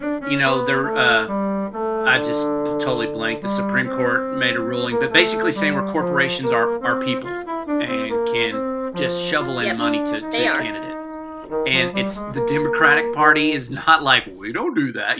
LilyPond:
\new Staff \with { instrumentName = "bassoon" } { \time 4/4 \tempo 4 = 141 d'8 cis'8 b4 a4 g4 | a4 d2. | g4 c'2~ c'8 ais8 | a4 g4 f4 ais4 |
c'4 f'8 e'8 d'8 c'8 ais4 | c'4 f4 f'4 d'4 | dis'2. dis8 f8 | g8 gis8 ais2 dis4 | }